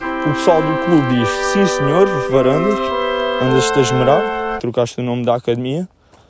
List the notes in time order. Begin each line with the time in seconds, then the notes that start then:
0.00 C4 E4 G4 C5
1.13 B3 G4 D5
2.30 C4 C5 E5
2.88 B3
3.44 A3 A4 F#5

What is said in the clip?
O pessoal do clube diz: Sim, senhor, Varandas, andas-te a esmerar, trocaste o nome da academia.